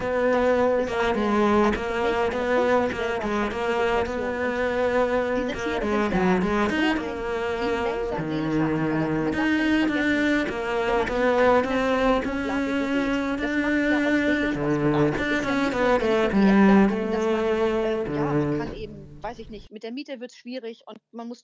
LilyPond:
\new Staff \with { instrumentName = "cello" } { \time 4/4 \tempo 4 = 103 b4. ais8 gis4 ais4 | b4 ais8 gis8 ais4 b4~ | b4. ais8 gis8 fis8 gis8 dis'8 | ais2 dis2 |
dis'4 d'4 ais4 b4 | c'4 cis'2 d'4~ | d'4 d4 d'8 cis'8 b8 a8 | g4 a2 d4 | }